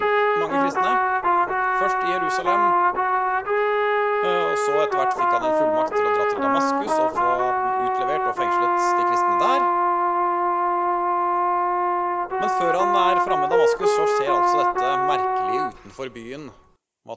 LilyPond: \new Staff \with { instrumentName = "trombone" } { \time 4/4 \tempo 4 = 122 gis'4 cis'8 fis'4 f'8 fis'4~ | fis'4 f'4 fis'4 gis'4~ | gis'2 fis'8 f'8 dis'4 | gis'4 cis'4 dis'8 f'8 fis'4~ |
fis'4 f'2.~ | f'1~ | f'4 fis'4 f'4 fis'8 ais'8 | gis'4 f'4 fis'2 | }